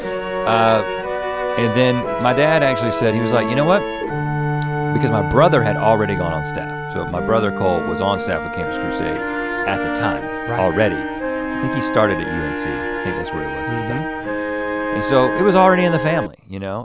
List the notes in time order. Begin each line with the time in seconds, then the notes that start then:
0.00 F#3 F#4 A#4 C#5
1.01 B3 B4 D5
2.04 G#3 E4 E5
3.03 A3 A4 C#5
4.07 D3 D4 F#5
7.13 G3 A#4 F5
7.63 A3
8.16 A#3
8.65 C4 D#4
9.16 D4 F4
9.66 A#3 D4
10.17 D#4 G5
10.68 D4
11.19 C4 C5 G#5
12.22 D4 F4 A#4
13.22 D#4 G5
14.25 G#3 C5 G#5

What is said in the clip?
Uh, and then my dad actually said he was like, you know what? Because my brother had already gone on staff, so my brother Cole was on staff with Campus Crusade at the time Right. already. I think he started at UNC. I think that's where he was at Mhm. the time. And so it was already in the family, you know.